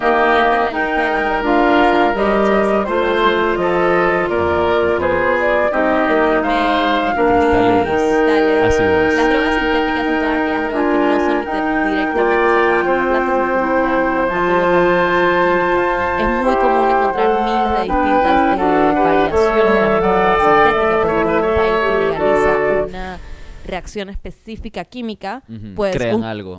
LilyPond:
<<
  \new Staff \with { instrumentName = "flute" } { \time 4/4 \tempo 4 = 84 dis''4 g''4 f''4 dis''4 | c''4 dis''4 d''4 c''8 d''8 | dis''4 f''2 g''4~ | g''2. gis''4 |
g''1 | a''2. g''4 | fis''4 g''4 fis''4 e''4 | fis''8 g''8 e''2 d''4 | }
  \new Staff \with { instrumentName = "oboe" } { \time 4/4 g'4 ais'2. | c''4 a'4 ais'4 gis'4 | g'4 c''4 ais'2~ | ais'1~ |
ais'4 d''4 c''2~ | c''1~ | c''4 b'4 a'8 b'8 cis''4 | d''4. cis''16 b'16 cis''4 a'4 | }
  \new Staff \with { instrumentName = "clarinet" } { \time 4/4 ais4 dis'4 f'4 g'4 | f'1 | dis'2 d'4 dis'4~ | dis'2. f'4 |
dis'4 f'2 e'4 | f'2. g'4 | a'4 d'8 e'8 fis'8 g'8 a'4~ | a'4. e'8 a'8 g'8 fis'4 | }
  \new Staff \with { instrumentName = "bassoon" } { \time 4/4 dis4 dis'4 d'4 g4 | a4 f4 ais4 b4 | c'8 ais8 gis4 ais4 dis4~ | dis2 dis'4 d'4 |
dis'4 ais4 c'2 | f2 f'4 e'4 | a4 b8 cis'8 d'4 a8 g8 | fis8 d8 a2 d4 | }
>>